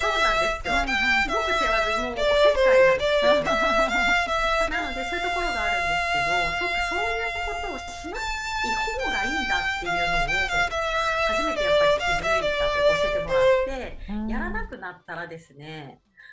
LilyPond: \new Staff \with { instrumentName = "violin" } { \time 4/4 \tempo 4 = 140 e''4. f''8 g''4 e''4~ | e''4 d''4 c''4 d''4 | e''4 f''4 e''4 f''4~ | f''1~ |
f''2. a''4~ | a''4 g''2 f''4 | g''8 f''8 e''2 d''4 | f''8 e''8 d''2 c''4 | }